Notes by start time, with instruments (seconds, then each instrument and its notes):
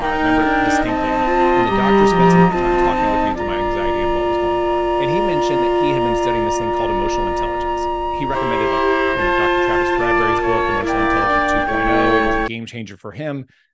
0.00 cello D#4, viola D#4, oboe A#4, flute G5
0.43 cello D4
0.84 cello C4, oboe D#5, flute A5
1.26 viola F4
1.67 cello G3, viola G4, flute A#5
2.10 cello F3
2.51 cello C4, viola F4, flute A5
2.93 viola D#4
3.34 cello A#3, viola F4, oboe D5, flute A#5
8.33 cello E4, viola G4, oboe C5
9.17 viola F4, cello F4, flute A5
9.99 cello A#3, oboe D5
10.41 oboe C#5
10.82 viola E4, oboe D5, flute G5
11.27 viola D4
11.66 cello A3, viola E4, oboe C#5